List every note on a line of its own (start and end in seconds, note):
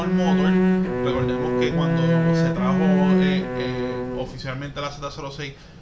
0.00 0.85 F#3
0.87 1.70 B2
1.70 2.54 E3
2.56 3.40 F#3
3.40 4.24 B2